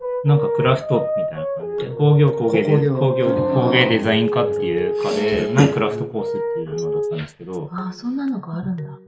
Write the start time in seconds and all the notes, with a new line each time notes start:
0.00 B4
0.25 A#4
0.79 D#5
1.34 C#5
1.60 G#4
1.87 A#4
2.94 C5
4.01 G#4
6.15 A#4
6.68 G#4